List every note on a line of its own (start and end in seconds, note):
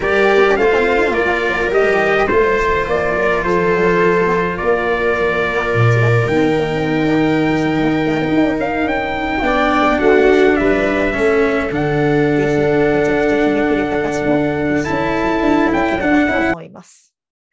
0.00 0.56 G3
0.00 0.58 G4
0.00 0.57 A#4
0.00 0.56 D5
0.56 1.13 A3
0.56 1.70 F4
0.56 1.13 C5
0.56 1.13 F5
1.13 1.70 A#3
1.13 2.27 A#4
1.13 1.70 D5
1.70 2.28 G3
1.70 2.28 G4
1.70 2.27 D#5
2.27 2.86 A3
2.27 6.29 F4
2.27 3.12 C5
2.27 2.84 C5
2.86 3.43 A#3
2.86 3.43 D5
3.16 3.44 A#4
3.43 4.58 F3
3.43 4.56 A4
3.43 4.57 C5
4.56 5.74 A#3
4.56 9.42 A#4
4.56 6.27 D5
5.74 6.27 A#2
6.27 8.27 D#3
6.27 9.42 D#4
6.27 8.56 G5
8.28 8.83 D#4
8.59 8.88 F5
8.83 9.40 C#4
8.83 9.99 G5
9.42 9.99 B3
9.42 11.12 D4
9.42 9.98 D5
9.98 10.57 A3
9.98 10.55 F#4
9.98 10.56 F#5
10.56 11.16 G3
10.56 11.15 B4
10.56 11.70 E5
11.12 11.70 A3
11.12 11.70 C#4
11.12 16.54 A4
11.70 14.25 D3
11.70 14.84 D4
11.70 14.84 F#5
14.25 14.82 D4
14.84 15.40 C#4
14.84 15.98 E4
14.84 15.70 A5
15.40 15.69 D4
15.72 15.99 C#4
15.72 16.00 G5
15.99 16.28 D4
15.99 16.29 D4
15.99 16.54 F#5
16.28 16.54 C#4
16.28 16.54 E4